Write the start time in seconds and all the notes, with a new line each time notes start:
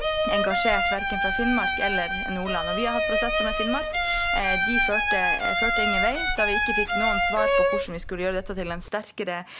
0.00 D#5
0.49 F5
0.97 G5
2.45 D#5
3.92 F5
4.42 G5
4.91 G#5
5.39 F5
6.15 F#5
6.37 G#5
6.87 F5
7.36 C#5